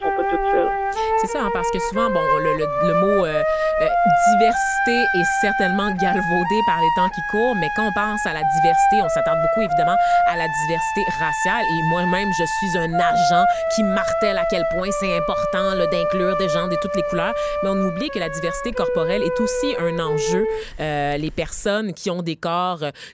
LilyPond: \new Staff \with { instrumentName = "flute" } { \time 4/4 \tempo 4 = 93 g'4. a'8 ais'4 c''4 | d''4 dis''4 f''4 g''4~ | g''4 gis''16 g''16 gis''8 ais''4 gis''4~ | gis''4 g''4 e''4 f''4 |
a''1 | f''4 e''2 d''4~ | d''1 | cis''4 b'2 a'4 | }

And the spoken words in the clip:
sont pas toutes seules. C'est ça, hein, parce que souvent, bon, le, le, le mot euh, euh, diversité est certainement galvaudé par les temps qui courent, mais quand on pense à la diversité, on s'attarde beaucoup évidemment à la diversité raciale. Et moi-même, je suis un agent qui martèle à quel point c'est important d'inclure des gens de toutes les couleurs. Mais on oublie que la diversité corporelle est aussi un enjeu. Euh, les personnes qui ont des corps, euh,